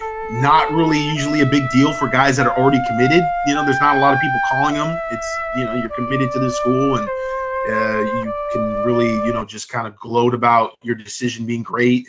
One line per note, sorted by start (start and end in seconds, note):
0.00 1.15 A4
1.15 2.33 E5
2.36 3.53 F5
3.53 4.70 G5
4.70 5.88 E5
5.89 7.06 D5
7.06 8.24 C5
8.24 9.42 D5